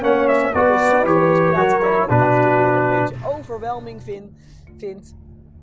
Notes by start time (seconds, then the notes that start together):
0.00 A#3 C#4 C#5 F#5
0.27 E5
0.53 B3 F#4 B4 D5
1.05 E3 G4 C#5
1.55 F#3 F#4 A#4
1.82 E4
2.08 B2 D4 F#4 B4